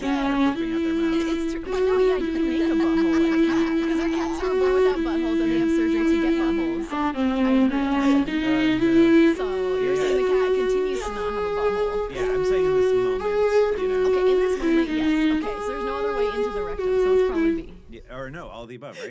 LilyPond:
\new Staff \with { instrumentName = "viola" } { \time 4/4 \tempo 4 = 109 cis'4 e'2 fis'4 | e'1 | fis'4 e'2.~ | e'8 d'8 c'4 cis'4 dis'4 |
e'4 fis'2. | gis'2 fis'2 | gis'4 fis'4. e'8 dis'4 | gis'2~ gis'8 fis'4 e'8 | }